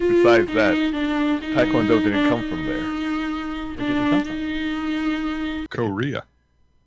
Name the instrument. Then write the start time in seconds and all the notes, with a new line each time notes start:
viola
0.00 F4
0.47 D#4
0.93 D4
1.41 D#4
2.12 D4
2.34 D#4
3.79 D4
4.25 D#4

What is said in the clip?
besides that, Taekwondo didn't come from there. Where did it come from? Korea.